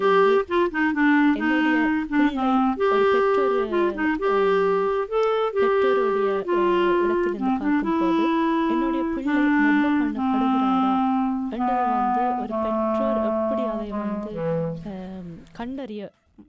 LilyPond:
\new Staff \with { instrumentName = "clarinet" } { \time 4/4 \tempo 4 = 130 g'4 f'8 dis'8 d'4 dis'4~ | dis'8 d'8 c'4 g'2 | f'8 dis'8 g'2 a'4 | g'2 f'2 |
c'8 d'8 e'2. | d'2 c'2~ | c'4 b2 a4~ | a2 gis4 e4 | }